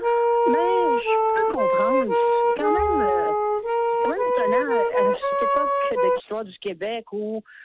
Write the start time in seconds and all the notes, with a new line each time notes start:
0.00 A#4
1.02 A4
1.54 C5
2.06 A#4
2.58 G#4
3.62 A#4
4.16 B4
4.65 A#4
4.90 B4
5.19 C#5
5.93 B4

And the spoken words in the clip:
Ben, je peux comprendre. C'est quand même, euh, c'est même étonnant à cette époque de l'histoire du Québec où